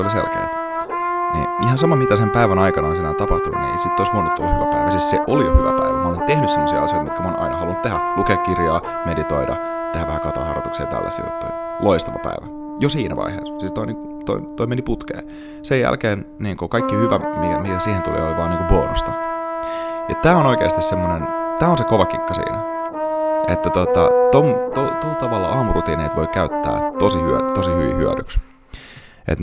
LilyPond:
\new Staff \with { instrumentName = "trombone" } { \time 4/4 \tempo 4 = 68 e'4 f'4 g'2 | f'4 d'4 c'4 d'4 | e'4 f'4 e'2~ | e'2 d'2~ |
d'2. c'8 d'8 | e'2. dis'4 | e'2 dis'4 b4 | e'2 d'8 c'4. | }